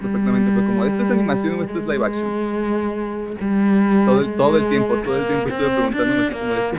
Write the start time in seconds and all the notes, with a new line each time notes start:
0.00 G3
1.67 G#3
3.40 G3
4.20 G#3
5.05 A#3
5.50 C4
5.92 D4
6.31 A#3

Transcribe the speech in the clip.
perfectamente, fue como, ¿esto es animación o esto es live action? Todo el, todo el tiempo, todo el tiempo estuve preguntándome así como, es que